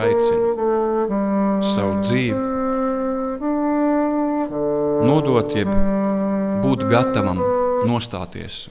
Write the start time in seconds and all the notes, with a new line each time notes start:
0.00 A#3
0.55 A3
1.08 G3
2.27 C4
3.39 D4
4.49 D3
5.63 G3
6.75 C4
7.35 B3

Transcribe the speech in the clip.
aicina savu dzīvi, nodot, jeb būt gatavam nostāties